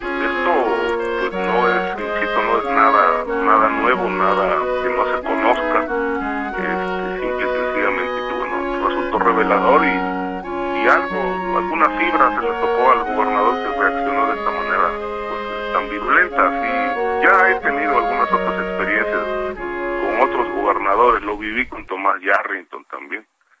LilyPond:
<<
  \new Staff \with { instrumentName = "flute" } { \time 4/4 \tempo 4 = 92 cis''2 fis''4 dis''4 | f''8 dis''8 cis''2 dis''4 | e''4 fis''2 dis''4 | gis''2 fis''2 |
gis''4 ais''4 gis''4 fis''4~ | fis''4 f''4 dis''2~ | dis''4 f''4 fis''4 f''4 | dis''2 cis''2 | }
  \new Staff \with { instrumentName = "oboe" } { \time 4/4 gis'4 ais'8 c''8 cis''4 c''4 | cis''4 fis'8 gis'8 ais'4 b'8 ais'8 | gis'4 fis'8 gis'8 ais'4 b'4 | dis''4 cis''8 b'8 ais'2 |
cis''2 c''4 cis''4 | dis''4. cis''4. c''4~ | c''4 cis''4. c''8 cis''4~ | cis''4 c''4 gis'2 | }
  \new Staff \with { instrumentName = "clarinet" } { \time 4/4 f'2 ais'4 gis'4~ | gis'4 cis'4 fis'2 | e'8 dis'8 cis'4 fis'2~ | fis'4 f'4 cis'2 |
f'4 fis'8 f'8 dis'4 ais'4 | gis'1~ | gis'2 fis'4 gis'4 | ais'4 gis'8 fis'8 f'2 | }
  \new Staff \with { instrumentName = "bassoon" } { \time 4/4 cis'8 c'8 ais4 fis4 gis4 | cis'8 b8 ais8 gis8 fis4 b4 | cis'8 b8 ais8 gis8 fis4 b4~ | b4 cis'4 fis2 |
cis'4 fis4 gis4 ais4 | c'4 cis'4 gis2~ | gis4 cis'8 c'8 ais4 gis4 | fis4 gis4 cis2 | }
>>